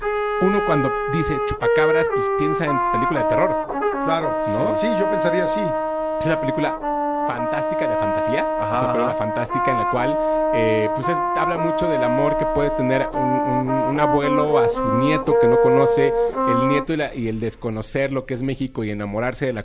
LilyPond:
\new Staff \with { instrumentName = "trombone" } { \time 4/4 \tempo 4 = 114 gis'2. ais'4 | g'4 f'4 dis'4 cis'16 gis'16 cis'8 | dis'1~ | dis'4 d'4 dis'2~ |
dis'2 f'4 dis'4~ | dis'4 f'4 dis'2~ | dis'4 d'4 dis'8 d'8 c'8 ais8 | c'4 ais2 c'4 | }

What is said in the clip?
Uno cuando dice chupacabras, pues piensa en película de terror. Claro. ¿No? Sí, yo pensaría así. Es una película fantástica de fantasía. Ajá, es una película ajá. fantástica en la cual eh, pues es- habla mucho del amor que puede tener un, un- un abuelo a su nieto que no conoce, el nieto y, la- y el desconocer lo que es México y enamorarse de la